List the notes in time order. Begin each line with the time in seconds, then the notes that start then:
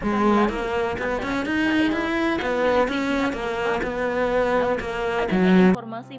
0.02 G#3
0.49 A#3
0.98 B3
1.22 C#4
1.45 D#4
1.92 E4
2.41 B3
2.88 C#4
3.33 A#3
3.82 B3
4.80 A#3
5.31 F#3